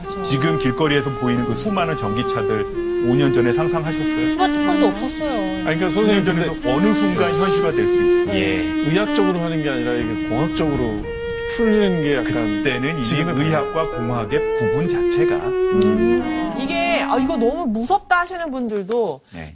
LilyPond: \new Staff \with { instrumentName = "viola" } { \time 4/4 \tempo 4 = 109 g'4. gis'4. g'4~ | g'4 f'2 dis'4 | d'4 dis'2. | d'4 g'4 f'4 dis'4~ |
dis'8 d'8 dis'2. | ais'2 dis'4 gis'4~ | gis'2 a'4 f'4 | fis'4 f'8 dis'8 cis'2 | }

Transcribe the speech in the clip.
지금 길거리에서 보이는 그 수많은 전기차들 5년 전에 상상하셨어요? 스마트폰도 없었어요. 아니, 그러니까 10년 선생님 전에도 어느 순간 현실화될 수 있어요. 예. 의학적으로 하는 게 아니라 이게 공학적으로 풀는 게 약간 그때는 이미 지금의 의학과 공학의 구분 자체가 이게 아, 이거 너무 무섭다 하시는 분들도 네.